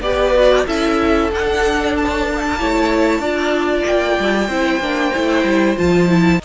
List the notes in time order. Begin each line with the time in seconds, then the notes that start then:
0.00 B3 G4 B4 D5
0.34 F#4
0.66 C#4 E4 A4 E5
1.31 D4 F#5
1.96 A5
2.59 A3 E4 C#5
3.19 D4 F4 D5
3.86 A#3 G5
4.18 G3
4.47 C4 E4 C5
4.79 A#3 D4
5.14 A3 E4
5.43 G3
5.76 F3 F4 A5
6.08 E4